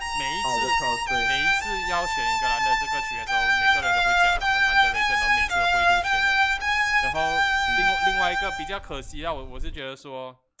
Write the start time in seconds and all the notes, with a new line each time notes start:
0.00 A#5
1.06 G5
1.61 A5
3.27 G5
3.82 F5
4.40 G5
4.94 G#5
5.49 F5
6.03 G5
6.60 G#5
7.14 G5